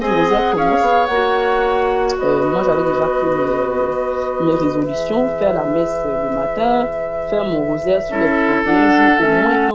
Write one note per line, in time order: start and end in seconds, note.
0.00 0.54 C4
0.00 1.08 G#4
0.00 0.54 D#5
0.00 0.28 G#5
0.28 0.55 F#5
0.55 0.81 C#4
0.55 2.17 C#5
0.55 1.06 F5
0.81 1.08 B3
1.06 2.17 A#3
1.06 4.87 F#4
1.06 2.14 F#5
2.17 4.88 B3
2.17 8.10 B4
2.17 4.85 D#5
4.85 8.09 E3
4.85 8.11 G#4
4.85 8.63 E5
8.09 8.63 C#4
8.09 8.65 E4
8.09 9.71 A4
8.63 9.17 D4
8.63 9.18 D4
8.63 9.18 F#5
9.18 9.71 A3
9.18 9.71 C#4
9.18 9.45 E5
9.48 9.71 F#5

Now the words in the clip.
du rosaire commence. Euh, moi, j'avais déjà pris mes, euh, mes résolutions, faire la messe le matin, faire mon rosaire sur les 31 jours, au moins un